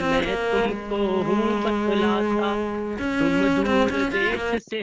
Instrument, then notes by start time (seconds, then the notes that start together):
cello
0.00 C4
0.23 A#3
0.68 G#3
2.99 C#4
3.65 C4
3.90 C#4
4.11 F4
4.35 A#3